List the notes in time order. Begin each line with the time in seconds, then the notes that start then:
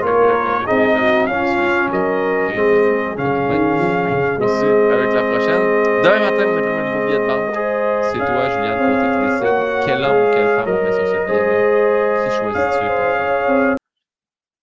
0.00 A#3 F4 A#4 C#5
0.64 C4 D#4 G#4 D#5
0.98 F#4
1.26 C#4 F4 F5
1.90 F#3 A#4 D#5
2.53 G#3 C4 G#4
3.15 C#3 C#4 F5
3.49 D#3
3.79 F3
4.10 C#3
4.36 G#3 C4 D#5
7.54 G#4 C5
8.18 C#4 C#5 F5
8.78 C4
9.40 A#3 F#4 F#5
10.02 G#3 G#4 F5
10.64 F#3 A#4 D#5
11.25 G#3 G#4 C5
12.53 C#4 C#5 F5
12.86 C5
13.17 C#5
13.47 C4